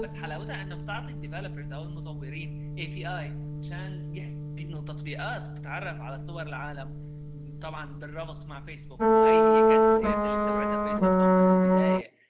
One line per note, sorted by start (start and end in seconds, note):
0.00 8.99 D3
8.99 9.99 A3
10.02 11.00 G#3
11.00 12.00 F#3